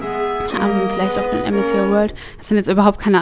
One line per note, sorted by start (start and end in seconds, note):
0.00 0.51 G#3
0.00 0.51 B3
0.00 0.51 G#4
0.00 0.49 E5
0.49 0.99 A#3
0.49 1.00 A#4
0.49 1.49 D#5
0.55 1.01 G3
0.99 1.51 G#3
0.99 1.49 B3
0.99 1.50 B4
1.50 2.01 A#3
1.50 2.01 C#4
1.50 2.00 A#4
1.50 2.01 C#5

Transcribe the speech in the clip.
ähm, vielleicht auf den MSCI World. Das sind jetzt überhaupt keine